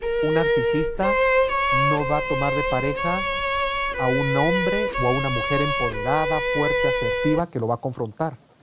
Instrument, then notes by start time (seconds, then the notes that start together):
viola
0.01 A#4
1.02 C5
1.48 C#5
1.99 C5
2.96 C#5
3.93 B4
4.93 C#5
5.93 B4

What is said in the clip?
un narcisista no va a tomar de pareja a un hombre o a una mujer empoderada, fuerte, asertiva, que lo va a confrontar.